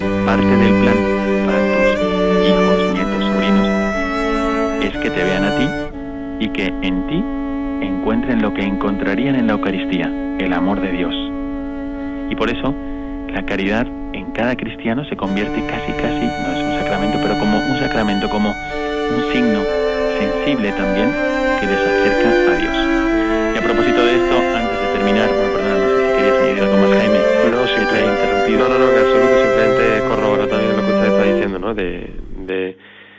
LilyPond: <<
  \new Staff \with { instrumentName = "violin" } { \time 4/4 \tempo 4 = 61 b'4. c''8 d''4 e''4~ | e''4 fis''4 e''2~ | e''1~ | e''2.~ e''8 fis''8~ |
fis''1~ | fis''4 g''2. | f''2 e''4 d''4 | g''8 f''8 e''2 d''4 | }
  \new Staff \with { instrumentName = "violin" } { \time 4/4 g'2 a'4 b'4 | a'1~ | a'1~ | a'1~ |
a'2. d''4~ | d''4. c''8 b'4 e''4~ | e''4 d''4. c''8 b'8 c''8 | d''4 c''2~ c''8 b'8 | }
  \new Staff \with { instrumentName = "viola" } { \time 4/4 d'1 | cis'4 d'4 cis'2~ | cis'1~ | cis'2.~ cis'8 d'8~ |
d'2. a'4~ | a'4 d'4 g'8 f'8 e'4 | f'4 g'2~ g'8. a'16 | g'2.~ g'8. f'16 | }
  \new Staff \with { instrumentName = "cello" } { \time 4/4 g,4 g4 fis4 g4 | a4 d4 a2~ | a1~ | a2.~ a8 d8~ |
d2. d'4 | c'4 b8 c'8 d'4 cis'8 a8 | d'8 c'8 b4 c'4 g8 a8 | b4 c'4 c4 g4 | }
>>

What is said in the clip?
parte del plan para tus hijos, nietos, sobrinos, es que te vean a ti y que en ti encuentren lo que encontrarían en la Eucaristía, el amor de Dios. Y por eso la caridad en cada cristiano se convierte casi, casi, no es un sacramento, pero como un sacramento, como un signo sensible también que les acerca a Dios. Y a propósito de esto, antes de terminar, bueno, perdona, no sé si querías añadir algo más, Jaime. No, simplemente. interrumpido. No, no, no, en absoluto. Simplemente corroborar también lo que usted está diciendo, ¿no? De, de,